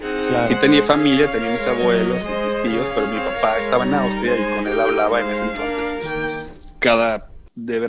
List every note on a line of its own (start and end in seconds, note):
0.00 0.44 C4
0.00 0.45 D#4
0.00 0.43 G#4
0.00 0.88 F#5
0.43 0.89 G#3
0.43 1.32 G#4
0.43 0.87 C5
0.88 1.36 C#4
0.88 2.23 C#5
0.88 1.76 F5
1.32 1.58 A#3
1.32 2.21 A#4
1.58 1.80 G#3
1.76 2.20 F#3
1.76 2.65 D#5
2.20 2.65 G#3
2.20 3.34 G#4
2.20 2.69 C5
2.66 2.90 C#3
2.66 4.14 C#5
2.66 3.77 F5
2.90 3.12 C#4
3.12 3.35 C4
3.34 3.57 A#3
3.34 3.78 A#4
3.57 3.78 G#3
3.78 4.22 G3
3.78 5.55 D#4
3.78 4.22 A#5
4.14 4.23 A#4
4.22 4.66 G#3
4.22 4.65 C5
4.22 4.64 G#5
4.64 5.10 A#3
4.64 5.10 G4
4.64 5.09 G5
5.10 5.54 G#3
5.10 5.56 C5
5.10 6.02 F5
5.55 6.01 A#3
5.55 6.00 D4
5.55 6.46 A#4
6.02 6.46 D#3
6.02 6.48 A#3
6.02 6.48 G5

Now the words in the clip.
Sí tenía familia, tenía mis abuelos y mis tíos, pero mi papá estaba en Austria y con él hablaba en ese entonces pues cada de